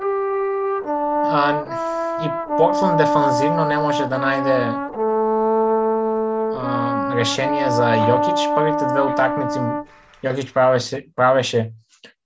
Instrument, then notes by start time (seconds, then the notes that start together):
trombone
0.00 G4
0.83 D4
1.66 E4
2.47 D4
4.10 C#4
4.94 A3
6.59 C#4
7.39 D4